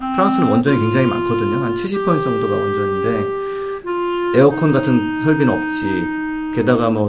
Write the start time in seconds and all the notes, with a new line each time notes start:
0.00 C4
0.64 F4
1.90 G4
3.83 F4
4.47 D#4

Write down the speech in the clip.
프랑스는 원전이 굉장히 많거든요. 한70% 정도가 원전인데 에어컨 같은 설비는 없지. 게다가 뭐